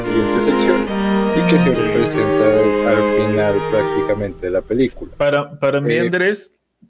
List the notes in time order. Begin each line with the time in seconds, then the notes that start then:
0.00 D4 F4 A#4
0.07 G#3
0.44 C4
0.86 G3 A#3 A#4 D#5
1.34 F3
1.71 D#3 D#4 G#4
2.13 G4 C#5
2.51 G#3 G#4 C5
3.36 D#3 A#4
3.77 G4